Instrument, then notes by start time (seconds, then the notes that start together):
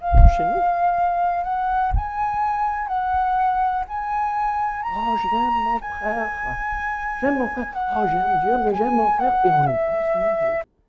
flute
0.00 F5
1.43 F#5
1.95 G#5
2.87 F#5
3.88 G#5
4.83 A#5
5.81 G#5
7.73 F#5
8.72 G#5
9.19 F#5
9.66 E5